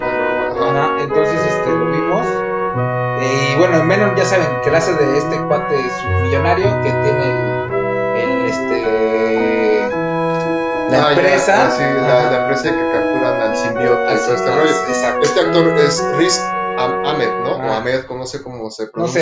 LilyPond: <<
  \new Staff \with { instrumentName = "trumpet" } { \time 4/4 \tempo 4 = 109 b'4 cis''4 dis''4 cis''4~ | cis''4 dis''2.~ | dis''2 cis''2 | b'2 e''2 |
fis''2 gis''2~ | gis''4 fis''2 gis''4~ | gis''4 fis''4 e''4 dis''8 cis''8 | e''4 cis''2. | }
  \new Staff \with { instrumentName = "horn" } { \time 4/4 fis'2 b'2 | ais'4 b'2.~ | b'2. ais'4 | fis'2 b'4. g'8 |
cis''4 b'2. | cis''4 dis''2 b'4 | cis''2 ais'4 b'4~ | b'2 ais'2 | }
  \new Staff \with { instrumentName = "trombone" } { \time 4/4 dis'4 cis'4 gis'2 | fis'1~ | fis'2.~ fis'8 e'8 | dis'2 e'2~ |
e'4 dis'4 e'2~ | e'4 fis'2 e'4~ | e'4 fis'2. | gis'4 fis'2. | }
  \new Staff \with { instrumentName = "tuba" } { \time 4/4 b4 ais4 gis8 fis8 e4 | fis4 b,2.~ | b,8 cis8 dis8 e8 fis4 fis,4 | b,2 g4 c'4 |
a4 b4 e4 e'8 dis'8 | cis'4 b2 e'8 dis'8 | cis'8 b8 ais4 fis4 b4 | e4 fis2. | }
>>